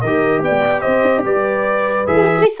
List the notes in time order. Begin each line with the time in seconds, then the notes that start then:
0.00 D#3 G4 A#4 D#5
0.41 B3 D5 G5
0.80 C4 C5 D#5
1.24 G3 B4 D5
2.06 E3 G#4 E5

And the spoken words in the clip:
to nie wskazywało. To może Tris,